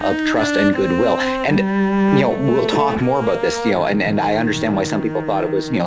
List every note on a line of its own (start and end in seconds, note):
0.00 0.38 D#4
0.38 0.73 D4
0.73 1.48 C4
1.49 2.23 G3
2.23 2.98 A3
3.00 3.75 A#3
3.77 5.81 D#3